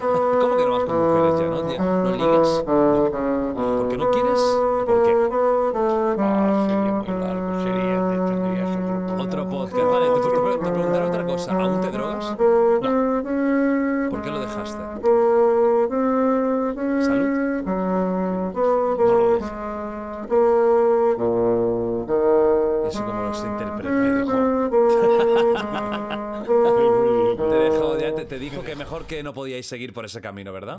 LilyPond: \new Staff \with { instrumentName = "bassoon" } { \time 4/4 \tempo 4 = 68 b4 e4 fis8 e8 d8 cis8 | b,8 b4 ais8 b8 a8 g4 | fis2. b4 | f4 fis8 gis8 ais8 c'8 cis'4 |
gis4 ais4 c'4 cis'4 | fis4 b8 ais8 gis4 ais4 | ais,4 dis4 gis4 cis'8 c'8 | ais4 gis4 ais4 dis4 | }